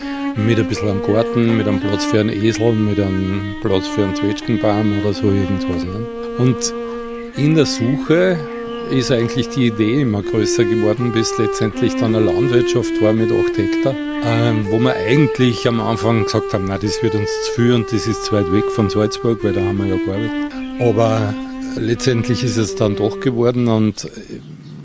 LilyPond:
\new Staff \with { instrumentName = "viola" } { \time 4/4 \tempo 4 = 82 cis'8 c'8 ais4 c'8 d'8 dis'4~ | dis'4 d'4 dis'4 c'4 | ais2 c'4 ais4~ | ais2 f'4 g'4 |
c'8 f'4 e'8 f'8 e'8 d'4 | a'4 g'2 a'4 | g'2~ g'8 f'8 e'8 d'8 | c'2 b4 g4 | }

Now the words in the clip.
mit ein bisschen am Garten, mit einem Platz für einen Esel, mit einem Platz für einen Zwetschgenbaum oder so irgendwas. Ne? Und in der Suche ist eigentlich die Idee immer größer geworden, bis letztendlich dann eine Landwirtschaft war mit acht Hektar, ähm, wo wir eigentlich am Anfang gesagt haben, na, das wird uns zu viel und das ist zu weit weg von Salzburg, weil da haben wir ja gearbeitet. Aber letztendlich ist es dann doch geworden und äh,